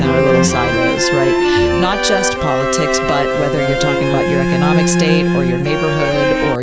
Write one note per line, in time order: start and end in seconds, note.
0.00 0.24 E3
0.00 0.47 C4
0.00 0.47 G4
0.00 0.49 C5
0.28 0.51 F3
0.47 0.74 E4
0.47 0.71 G4
0.47 1.41 C5
0.47 0.96 G5
0.73 0.96 C4
0.73 0.96 E4
0.96 1.88 F4
0.96 1.17 F4
0.96 1.90 A5
1.17 1.41 E4
1.42 1.65 D4
1.42 2.34 D5
1.66 1.89 C4
1.88 2.35 B3
1.88 3.76 G4
1.88 2.38 G5
2.34 3.29 C4
2.34 5.63 C5
2.34 3.55 E5
3.30 3.77 C3
3.56 4.02 F5
3.77 4.24 C#3
3.77 6.09 F4
4.02 5.63 G#5
4.25 5.65 F3
5.63 6.12 A#3
5.63 6.12 C#5
5.63 6.55 G5
6.09 6.55 C4
6.09 6.55 D#4
6.09 6.36 C5
6.37 6.55 A#4